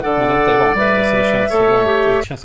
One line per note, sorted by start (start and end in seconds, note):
0.00 0.73 D3
0.00 0.76 A4
0.00 1.49 D5
0.00 0.74 F#5
0.73 1.48 G3
0.73 1.50 B4
0.73 2.24 E5
1.49 2.24 A3
1.49 1.85 A4
1.49 2.23 C#5
1.85 2.22 G4